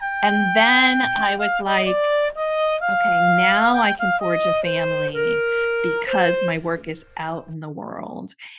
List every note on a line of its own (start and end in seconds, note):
0.00 1.38 G5
1.38 1.61 F5
1.65 1.85 D#5
1.85 2.31 D5
2.35 2.80 D#5
2.80 3.73 F5
3.73 3.96 G5
3.98 4.19 F5
4.19 4.63 D#5
4.63 5.09 C5
5.13 6.06 A#4
6.07 6.53 C5